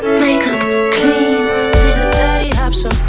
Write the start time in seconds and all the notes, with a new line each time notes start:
0.00 C#4 E4 A4 E5
0.26 B4
0.51 A3 A4 C#5
0.95 D4 D5 F#5
1.48 C4
1.93 B3 D4 G5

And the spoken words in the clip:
Make-up clean, Seele dirty, hab schon